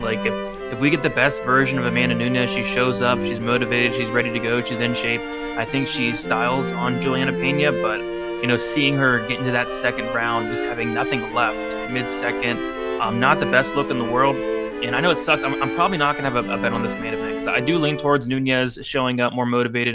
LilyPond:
<<
  \new Staff \with { instrumentName = "violin" } { \time 4/4 \tempo 4 = 106 d''4 e''2 d''4~ | d''2 c''2 | f''2 g''4 f''4~ | f''4 c''4 d''2~ |
d''4 dis''4 f''4 g''4 | f''2 e''4 d''4 | e''8 d''8 c''4 b'4 g''4 | fis''4 e''2 d''4 | }
  \new Staff \with { instrumentName = "violin" } { \time 4/4 b'4 c''2.~ | c''4 b'4 g'2 | c''4 ais'2 a'8 g'8 | a'2 ais'2 |
d''4. c''8 ais'8 gis'8 g'4 | c''4 g'4. a'8 b'4~ | b'4 a'4 gis'4 a'4~ | a'4 b'4 a'2 | }
  \new Staff \with { instrumentName = "viola" } { \time 4/4 g'2 a'2 | g'4. f'8 dis'2~ | dis'4 d'4 dis'8 d'8 c'8 ais8 | c'4 f'2. |
g'2 f'4 dis'4~ | dis'4 d'4 e'8 fis'8 g'8 f'8 | e'2 d'4 e'4 | d'4. cis'16 b16 cis'4 fis'4 | }
  \new Staff \with { instrumentName = "cello" } { \time 4/4 g4 c'8 b8 a8 g8 f4 | g4 g,4 c4 c'8 ais8 | a4 ais4 dis4 f4~ | f2 ais2 |
b4 c'4 d'4 dis'4 | a4 b4 c'4 g4 | gis4 a4 b4 cis'4 | d'4 g4 a4 d4 | }
>>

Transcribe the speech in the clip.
Like if if we get the best version of Amanda Nunes, she shows up, she's motivated, she's ready to go, she's in shape. I think she styles on Juliana Pena, but you know, seeing her get into that second round, just having nothing left mid second, um, not the best look in the world. And I know it sucks. I'm, I'm probably not going to have a, a bet on this main event because I do lean towards Nunes showing up more motivated.